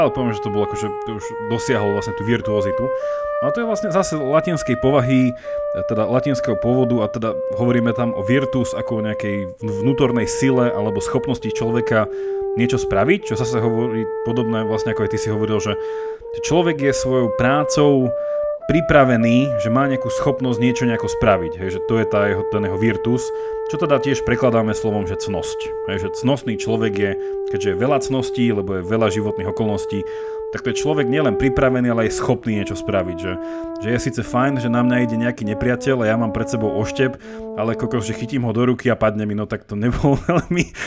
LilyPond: \new Staff \with { instrumentName = "horn" } { \time 4/4 \tempo 4 = 50 gis'4 ais'4 c''8 d''8 dis''4~ | dis''8 d''4. c''2 | ais'4. a'8 g'4 a'4~ | a'4. ais'8 c''4 d''8 e''8 |
d''8 c''8 ais'4 a'2~ | a'2 g'2 | a'4. g'4 fis'8 e'4~ | e'8 d'4 cis'16 b16 cis'4 a4 | }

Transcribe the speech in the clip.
ale poviem, že to bol akože, to už dosiahol vlastne tú virtuozitu. No a to je vlastne zase latinskej povahy, teda latinského pôvodu a teda hovoríme tam o virtus ako o nejakej vnútornej sile alebo schopnosti človeka niečo spraviť, čo zase hovorí podobné vlastne ako aj ty si hovoril, že človek je svojou prácou pripravený, že má nejakú schopnosť niečo nejako spraviť, hej, že to je tá jeho, ten jeho virtus, čo teda tiež prekladáme slovom, že cnosť. Hej, že cnostný človek je, keďže je veľa cností, lebo je veľa životných okolností, tak to je človek nielen pripravený, ale aj schopný niečo spraviť. Že, že je síce fajn, že na mňa ide nejaký nepriateľ a ja mám pred sebou oštep, ale kokos, že chytím ho do ruky a padne mi, no tak to nebol veľmi